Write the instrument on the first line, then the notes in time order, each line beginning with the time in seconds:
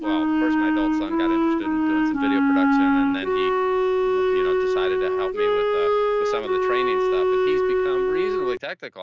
clarinet
0.00 D#4
1.07 E4
1.61 D#4
2.13 C#4
3.21 F#4
5.33 G#4
6.43 F#4